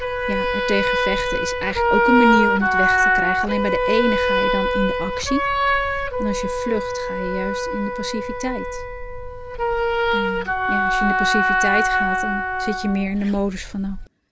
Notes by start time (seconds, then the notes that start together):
0.00 B4
1.75 A#4
2.60 F#4
3.48 B4
5.25 C#5
6.11 B4
9.58 A#4
10.45 F#4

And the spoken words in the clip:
ja, er tegen vechten is eigenlijk ook een manier om het weg te krijgen. Alleen bij de ene ga je dan in de actie. En als je vlucht, ga je juist in de passiviteit. En ja, als je in de passiviteit gaat, dan zit je meer in de modus van nou,